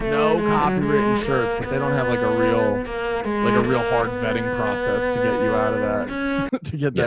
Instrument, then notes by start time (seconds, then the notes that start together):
cello
0.00 A3
0.39 G#3
0.64 F#3
0.81 G#3
1.22 A#3
1.64 B3
2.85 A#3
3.24 G#3
3.64 A#3
4.05 B3
6.08 C#4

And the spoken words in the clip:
no copywritten shirts, but they don't have like a real, like a real hard vetting process to get you out of that, to get Yeah.